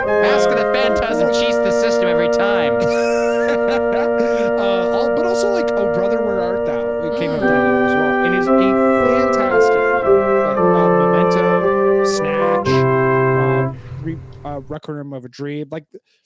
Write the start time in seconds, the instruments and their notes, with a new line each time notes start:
0.00 tuba G#3, trombone C5, horn D#5
0.06 trumpet G#5
0.29 trumpet F5
1.06 tuba A#3, trombone A#4, horn D5
7.39 tuba B3, trombone G4, trumpet G5
8.45 tuba C4, horn C5, trumpet E5
8.99 tuba B3
9.49 tuba A3, trombone F4, trumpet F5
10.03 tuba G3, trombone G4, trumpet E5
10.55 tuba F3, trombone A4, trumpet D5
11.59 tuba G3, trombone G4
12.15 horn B4
12.39 trombone F4
12.64 tuba C3, trombone E4, horn G4, trumpet C5